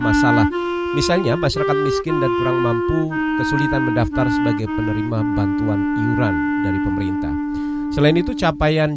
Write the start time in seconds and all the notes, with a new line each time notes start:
0.00 D4
0.50 F4
1.53 G4
2.05 F4
3.07 D#4
4.09 D4
4.62 D#4
5.13 D4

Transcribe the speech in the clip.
masalah Misalnya, masyarakat miskin dan kurang mampu kesulitan mendaftar sebagai penerima bantuan iuran dari pemerintah. Selain itu, capaian